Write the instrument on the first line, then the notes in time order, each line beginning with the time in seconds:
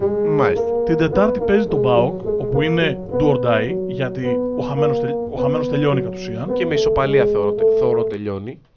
tuba
0.00 G#3
0.55 A#3
1.12 B3
1.40 A#3
1.69 G#3
1.94 F#3
2.25 G#3
2.54 A#3
2.80 F#3
3.11 B3
3.67 F#3
4.23 B3
4.75 A#3
5.36 B3
5.90 F#3
6.47 B3
6.73 A3
7.02 G#3
7.57 A3